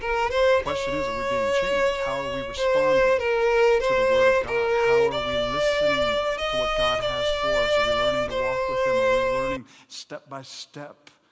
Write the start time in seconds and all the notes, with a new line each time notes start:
0.00 A#4
0.30 C5
0.65 C#5
2.56 C5
3.19 A#4
3.80 C5
4.47 A#4
5.11 D5
6.37 D#5
7.01 D5
8.30 C5